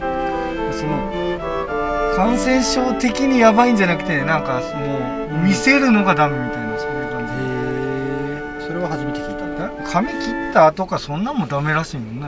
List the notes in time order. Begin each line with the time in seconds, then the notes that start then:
0.00 C4 E4 G4 C5
0.29 B3
0.55 A3 A4
0.85 G3
1.10 F3 F4 D5
1.37 E3 G4 C#5 E5
1.66 D3 A4 D5 F5
2.21 G3 D4 B4 E5
2.48 A3 C#4 A4
2.75 G4
3.04 B3 D4 F#4 D5
3.88 F#3
4.15 G3 B4 E5
4.45 E3
4.70 A3 C#4 A4
5.28 D3 D4 F#5
8.89 D4
9.75 G5
10.00 C#4 E4 A5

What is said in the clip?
その感染症的にやばいんじゃなくてなんかもううん。見せるのがダメみたいな、そういう感じ。へえそれは初めて聞いたな。え髪切った後かそんなんもダメらしいもんね。